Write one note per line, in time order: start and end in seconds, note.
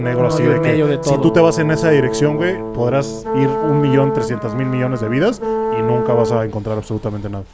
0.00 1.07 E3
1.08 3.22 A2
3.23 4.29 A3
4.29 5.36 G#3
5.40 6.47 A3